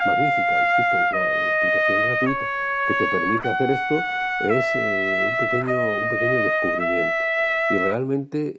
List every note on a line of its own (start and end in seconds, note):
0.00 1.12 F5
1.12 2.25 D#5
2.26 3.39 C#5
3.43 4.49 F#5
4.49 5.62 E5
5.67 6.79 D#5
6.79 7.92 E5